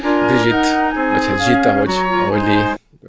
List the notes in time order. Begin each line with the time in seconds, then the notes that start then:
0.00 D4 F4 A#4 G#5
0.46 D#4 F#5
0.89 C4 G#4 G#5
1.38 C#4 F5
1.61 C4
1.75 C#4
1.84 F#3 F#4 C#5 A#5
2.08 F4
2.29 G#3 D#4 C5 G#5